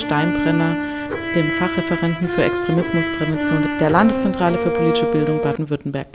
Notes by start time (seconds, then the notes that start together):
0.00 D4
1.14 E4
2.23 F4
2.81 E4
3.33 D4
3.92 C4
4.48 A#3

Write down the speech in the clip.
Steinbrenner, dem Fachreferenten für Extremismusprävention der Landeszentrale für politische Bildung Baden-Württemberg